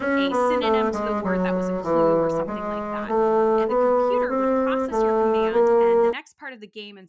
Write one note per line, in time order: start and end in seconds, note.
0.00 0.30 C#4
0.30 0.61 B3
0.61 0.91 A3
0.92 1.23 G#3
1.23 1.83 F#3
1.83 2.44 E3
2.47 3.07 G#3
3.07 3.67 A3
3.67 4.28 B3
4.28 4.89 C4
4.90 5.52 A3
5.52 6.13 A#3